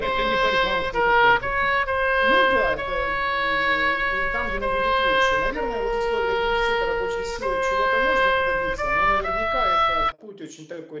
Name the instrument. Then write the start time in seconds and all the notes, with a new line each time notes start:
oboe
0.00 C5
0.93 A#4
1.41 C#5
1.86 C5
2.77 C#5
4.61 C5
5.55 A#4
7.41 C5
8.77 D5
9.23 E5